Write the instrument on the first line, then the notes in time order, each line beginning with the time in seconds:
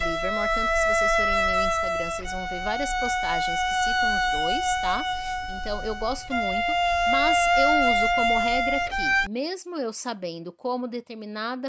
violin
0.00 E5
2.24 F#5
6.30 F5
8.91 G5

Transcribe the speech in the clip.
Livermore, tanto que se vocês forem no meu Instagram, vocês vão ver várias postagens que citam os dois, tá? Então eu gosto muito, mas eu uso como regra que, mesmo eu sabendo como determinada